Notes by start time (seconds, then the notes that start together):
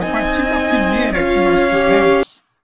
0.00 C4 D#4 D#5 G#5
1.13 C#4 F4 C#5 F5
1.71 G4